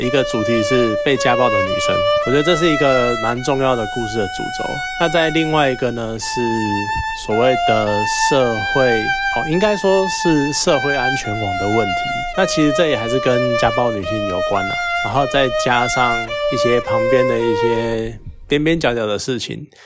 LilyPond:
\new Staff \with { instrumentName = "violin" } { \time 4/4 \tempo 4 = 107 d''2 cis''4 d''4 | e''2 fis''2~ | fis''2. a''4~ | a''4 f''4 a''4 g''4~ |
g''4 a''2 g''4 | f''2 dis''4 d''4~ | d''4 dis''4 f''4 dis''4 | f''4 d''4 c''4 ais'4 | }